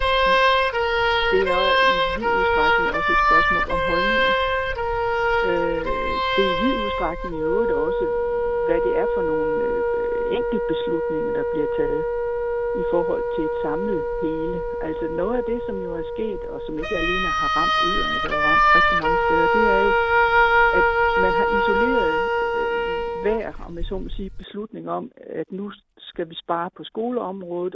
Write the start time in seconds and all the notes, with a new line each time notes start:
0.00 C5
0.73 A#4
1.45 C5
2.21 A#4
2.92 D5
3.68 C5
4.76 A#4
5.84 C5
7.31 A#4
16.82 D#5
18.30 D5
19.02 A#4